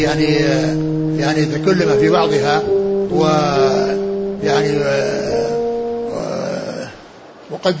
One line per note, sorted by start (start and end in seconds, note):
0.00 1.76 D#3
1.76 2.65 G#3
2.65 3.09 G3
3.09 3.53 F3
3.53 4.38 G3
4.38 5.27 G#3
5.29 6.17 A#3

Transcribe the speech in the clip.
يعني يعني تكلم في بعضها و يعني وقد